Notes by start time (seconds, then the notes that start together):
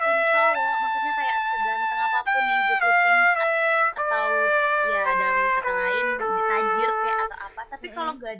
0.00 E5
0.54 A5
2.25 G5
2.80 F5
3.35 E5
3.97 D5
5.05 C5
5.63 B4
6.20 A4